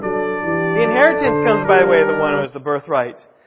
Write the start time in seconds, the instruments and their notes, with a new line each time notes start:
0.00 tuba F#3, trombone D4, horn A4, trumpet D5
0.42 tuba E3, horn G4
0.82 tuba F#3, horn A4
1.24 tuba D3, trumpet C5
1.64 tuba G3, horn G4, trumpet A#4